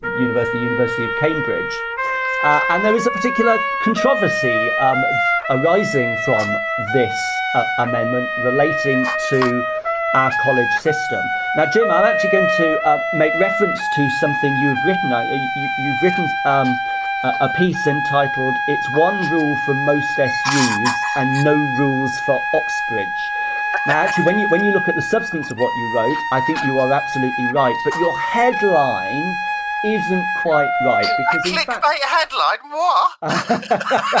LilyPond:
\new Staff \with { instrumentName = "trumpet" } { \time 4/4 \tempo 4 = 61 ais'2 c''4 cis''4 | dis''4 f''8 e''4. fis''4 | dis''2 e''8 gis''8 fis''4 | dis''4 e''4 gis''4 g''4~ |
g''2 gis''2~ | gis''1~ | gis''2 ais''4 gis''4 | ais''4 gis''2 f''4 | }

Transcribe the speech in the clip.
university, University of Cambridge, uh, and there is a particular controversy um, arising from this uh, amendment relating to our college system. Now, Jim, I'm actually going to uh, make reference to something you've written. Uh, you, have written um, a piece entitled "It's One Rule for Most SUs and No Rules for Oxbridge." Now, actually, when you when you look at the substance of what you wrote, I think you are absolutely right. But your headline isn't quite right because in fact headline what?